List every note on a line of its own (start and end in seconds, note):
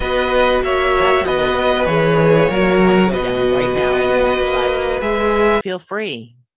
0.00 0.61 B3
0.00 1.87 F#4
0.00 0.63 B4
0.00 0.61 D#5
0.62 1.25 A#3
0.62 1.24 C#5
0.62 1.25 E5
1.24 1.86 B3
1.24 2.49 B4
1.24 1.85 D#5
1.85 2.48 E3
1.85 2.49 G#4
1.85 3.10 C#5
2.49 3.12 F#3
2.49 5.01 F#4
2.49 3.11 A#4
3.12 3.75 B2
3.12 5.61 B4
3.12 5.00 D#5
3.79 4.38 B3
4.38 5.01 A#3
5.01 5.61 G#3
5.01 5.61 G#4
5.01 5.61 E5